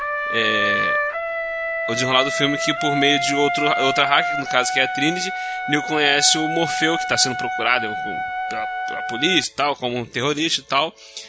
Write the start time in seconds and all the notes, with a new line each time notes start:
0.00 D5
1.13 E5
2.76 F5
4.44 F#5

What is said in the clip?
é, o desenrolar do filme que por meio de outro, outra hacker, no caso que é a Trinity, Neil conhece o Morfeu, que está sendo procurado pela, pela polícia tal, como um terrorista e tal.